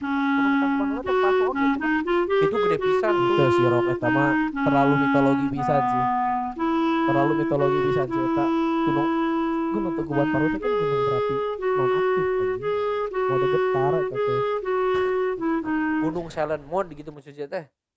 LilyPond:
\new Staff \with { instrumentName = "clarinet" } { \time 4/4 \tempo 4 = 119 cis'2 fis'4 cis'8 dis'8 | f'8 g'8 gis'8 fis'8 f'2 | dis'4 cis'2 b4~ | b4 e'2 fis'4 |
e'1 | dis'4 gis'2 fis'4~ | fis'4 gis'4 fis'2 | gis'4 fis'4. e'8 dis'4 | }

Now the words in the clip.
Gunung Tangkuban dulu teh parahu oge cenah. itu gede pisan tuh Itu si Rok eta mah terlalu mitologi pisan sih. Terlalu mitologi pisan sih eta gunung Gunung Tangkuban Parahu teh kan gunung berapi non aktif anjing. Heeh. Mode getar eta teh. gunung silent mode gitu maksudnya teh